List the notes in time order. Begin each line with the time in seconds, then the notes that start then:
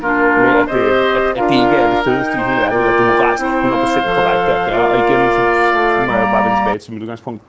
0.00 A#3 D4 F4 A#4
0.66 C4 G4 C5 D#5
1.35 D4 F4 A#4 F5
2.04 D#4 G5
2.37 C5
2.70 A#3 F4 D5
3.37 C4 E4 C5
3.71 F5
4.03 F3 A4
4.70 A#3 F4 D5
5.72 A3
6.08 G3 A#3 A#5